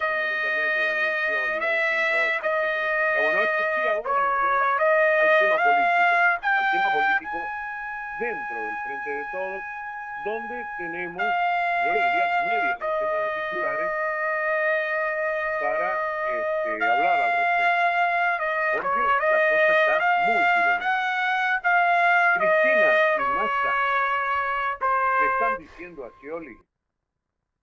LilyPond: \new Staff \with { instrumentName = "trumpet" } { \time 4/4 \tempo 4 = 75 dis''2 e''4 dis''4~ | dis''4 cis''4 dis''4 f''4 | g''4 gis''2.~ | gis''2 f''2 |
dis''1~ | dis''4 f''2 dis''8 cis''8 | dis''4 f''4 fis''4 f''4 | dis''4 cis''2 c''4 | }